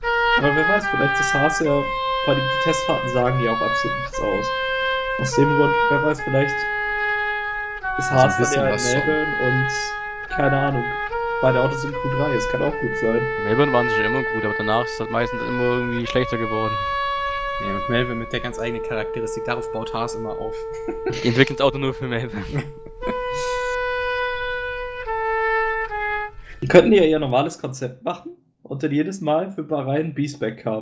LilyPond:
\new Staff \with { instrumentName = "oboe" } { \time 4/4 \tempo 4 = 73 ais'8 gis'8 g'4 c''2 | cis''4 c''4. ais'4 gis'8~ | gis'4. fis'4 gis'4.~ | gis'8 fis'8 gis'8 ais'4 b'4 a'8~ |
a'2~ a'8 b'4 cis''8~ | cis''2~ cis''8 a'4.~ | a'1 | b'2~ b'8 a'4 gis'8 | }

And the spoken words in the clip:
aber wer weiß, vielleicht ist Haas ja, vor allem die Testfahrten sagen ja auch absolut nichts aus. Aus dem Grund, wer weiß, vielleicht ist also Haas dann eher in Melbourne schon. und keine Ahnung. Beide Autos in Q3, es kann auch gut sein. In Melbourne waren sie schon immer gut, aber danach ist das meistens immer irgendwie schlechter geworden. Ja, Melbourne mit der ganz eigenen Charakteristik, darauf baut Haas immer auf. Die entwickeln das Auto nur für Melbourne. Die könnten ja ihr normales Konzept machen und dann jedes Mal für Bahrain Beastback Car